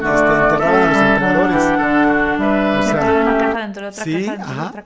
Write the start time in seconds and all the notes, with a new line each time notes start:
0.00 D3 A3 F#4 D5
0.58 A3 C#4 A4 E5
0.92 G3
1.19 F#3 D4 F#5
1.49 E3 G4
1.77 D3 A4
2.07 F#4
2.37 G3 B4 E5
2.96 A3 C#4 A4
3.25 G4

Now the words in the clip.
Este, enterraban a los emperadores. O sea, dentro de una caja, dentro de otra sí, caja, dentro ajá, de otra